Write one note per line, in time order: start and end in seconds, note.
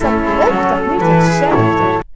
0.00 0.25 A3
0.00 1.00 C#4
0.00 0.49 E4
0.00 1.00 A4
0.25 0.50 G#3
0.49 1.00 F#3
0.49 0.75 F#4
0.77 1.27 A4
1.00 1.51 E3
1.00 2.01 E4
1.00 1.51 B4
1.27 1.52 G#4
1.52 1.77 A2
1.52 2.02 A4
1.52 2.02 C#5
1.77 2.02 F#3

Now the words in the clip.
dat, oogt dat niet hetzelfde.